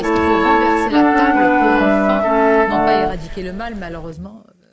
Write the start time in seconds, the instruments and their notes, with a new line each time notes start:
0.00 bassoon A3, clarinet E4, oboe C#5, flute A5
0.88 clarinet D4, bassoon D4, oboe A4, flute F#5
1.12 bassoon C#4
1.34 bassoon B3, oboe B4
1.58 bassoon A3
1.78 bassoon G3, flute E5
2.22 bassoon A3, clarinet C#4, oboe A4
2.66 bassoon D3, clarinet A3, flute F#5